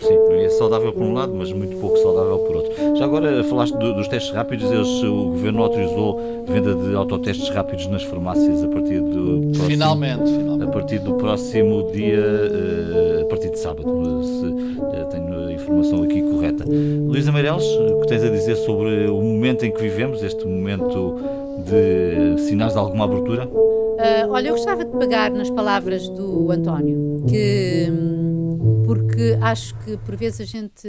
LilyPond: \new Staff \with { instrumentName = "tuba" } { \time 4/4 \tempo 4 = 65 a4 fis4 a4 d'4 | cis'4 b4 ais4 b4 | cis'4 d'4 d4 d'8 cis'8 | b8 a8 gis4 a4 b4 |
cis'4 d'4 d4 a4~ | a2~ a8 b8 cis'8 a8 | d'8 cis'8 b8 a8 gis8 ais8 b4 | fis8 e8 d8 b,8 e4 a,4 | }